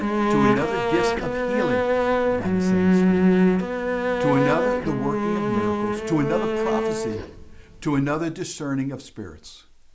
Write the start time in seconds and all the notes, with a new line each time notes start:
0.00 G#3
0.57 A#3
1.19 B3
2.44 F#3
3.60 B3
4.84 G#3
5.98 A3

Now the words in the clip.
to another gifts of healing by the same Spirit, to another the working of miracles, to another prophecy, to another discerning of spirits.